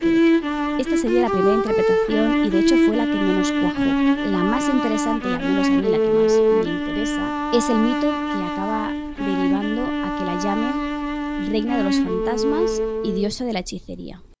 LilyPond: \new Staff \with { instrumentName = "viola" } { \time 4/4 \tempo 4 = 144 e'4 d'4 e'8 f'8 g'4 | a'4 d'4 e'4 d'4~ | d'4 cis'4 d'2~ | d'8 b8 cis'4 a2 |
d'1~ | d'2 cis'4 d'4~ | d'1 | cis'4 a2. | }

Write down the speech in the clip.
quede claro. Esta sería la primera interpretación y de hecho fue la que menos cuajó. La más interesante, y al menos a mí la que más me interesa, es el mito que acaba derivando a que la llamen reina de los fantasmas y diosa de la hechicería,